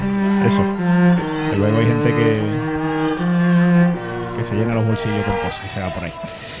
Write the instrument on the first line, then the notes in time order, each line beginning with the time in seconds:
cello
0.00 G3
0.78 F3
1.20 D#3
1.58 D3
2.38 D#3
3.18 F3
3.93 A#2
4.73 A#3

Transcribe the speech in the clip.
Eso. Que luego hay gente que que se llena los bolsillos con cosas y se va por ahí.